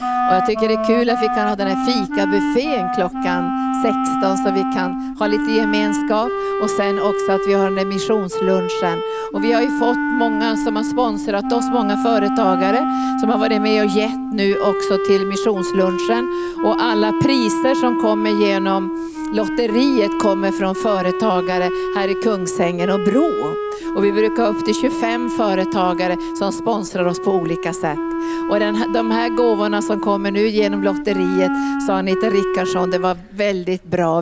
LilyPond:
\new Staff \with { instrumentName = "clarinet" } { \time 4/4 \tempo 4 = 58 b8 a8 b8 c'8 d'8 b8 c'4~ | c'4 d'4 g'2 | a'4 d'2 c'4~ | c'2 g'4 f'4 |
e'2~ e'8 dis'8 e'4 | fis'2 gis'4 e'4~ | e'2 fis'4 e'4~ | e'4. d'8 cis'4 fis'4 | }